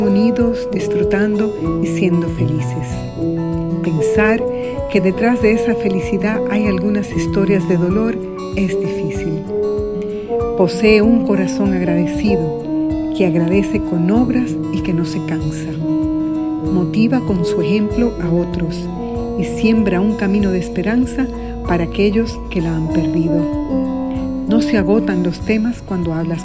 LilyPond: \new Staff \with { instrumentName = "tuba" } { \time 4/4 \tempo 4 = 76 b4 gis4 e4 b,4 | e4 a8 b8 cis'8 b8 ais4 | b4 e4 fis4 g4 | gis4 ais4 c'4 d'8 ais8 |
dis'2 dis2 | dis'4 dis4 gis4 f4 | ais1~ | ais4 dis'8 d'8 c'4 d'4 | }